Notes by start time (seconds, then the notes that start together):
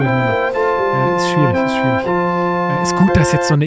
0.00 C4 E4 C5 G5
0.28 A#3
0.53 A3 F4 A5
0.77 G3
1.03 F3
1.52 C4 E4 G5
2.04 F3 F4 A5
3.05 F4 C5 F5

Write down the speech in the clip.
durcheinander. Äh, ist schwierig, ist schwierig. Äh, ist gut, dass jetzt so eine